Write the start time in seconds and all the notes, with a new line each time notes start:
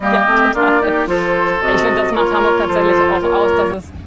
0.00 G3 A#3 G4 D#5
0.26 A3 C4
0.53 A#3 D4 F4 D5
0.80 D#4 G4
1.06 F3 F4 A4 C5
1.60 C3 F#4 D#5
2.13 A#3 F4 A#4 C#5
2.67 F3 A4 C5
3.21 A#3 A#4 C#5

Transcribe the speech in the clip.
Ja, total. Ich finde, das macht Hamburg tatsächlich auch aus, dass es